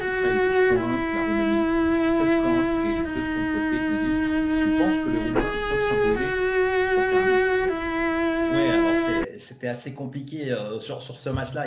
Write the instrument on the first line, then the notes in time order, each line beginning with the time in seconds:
cello
0.00 F#4
0.76 E4
3.04 D#4
5.39 G#4
6.15 F#4
7.69 E4